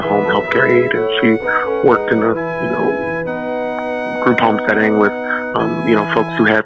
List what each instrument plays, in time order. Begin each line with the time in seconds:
0.00 tuba E3, trombone B3, horn G#4, trumpet E5
0.24 tuba F#3, horn A4
0.45 tuba G#3, trombone E4, horn B4
0.93 tuba A3, horn C#5, trumpet F#5
1.40 tuba B3, trombone D#4, horn B4
1.63 tuba A3, trombone C#4
1.88 tuba G#3, trombone D#4
2.09 tuba F#3
2.31 tuba E3, trombone E4, trumpet G#5
2.59 tuba F#3
2.77 tuba G#3
3.02 tuba E3
3.25 tuba B3, trombone D#4, trumpet F#5
5.57 tuba E3, trombone E4, trumpet G#5